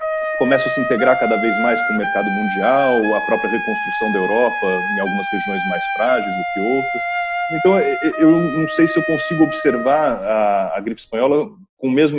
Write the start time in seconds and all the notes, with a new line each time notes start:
0.00 D#5
0.98 F5
2.01 G5
3.02 G#5
5.05 G5
6.07 F5
8.11 D#5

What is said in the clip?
começam a se integrar cada vez mais com o mercado mundial, a própria reconstrução da Europa em algumas regiões mais frágeis do que outras. Então, eu não sei se eu consigo observar a, a gripe espanhola com o mesmo